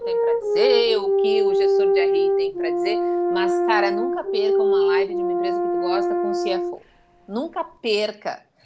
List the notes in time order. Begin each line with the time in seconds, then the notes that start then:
0.00 A#4
0.41 G#4
0.86 G4
2.54 F4
4.24 G4
5.08 F4